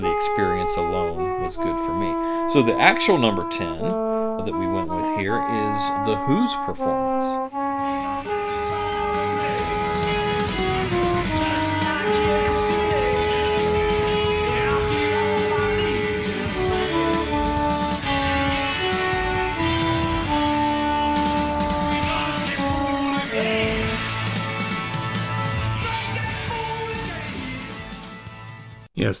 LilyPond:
\new Staff \with { instrumentName = "saxophone" } { \time 4/4 \tempo 4 = 80 gis'4. fis'8 e'2~ | e'4 a4 e'8 dis'8 cis'4~ | cis'4 c'4 cis'4 gis'4~ | gis'2 fis'8 f'8 dis'4 |
gis'1~ | gis'2 fis'8 e'8 d'4 | cis'4 fis'4 e'4 d'4~ | d'2 cis'4 a4 | }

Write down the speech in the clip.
the experience alone was good for me. So the actual number 10 that we went with here is The Who's performance. Yes,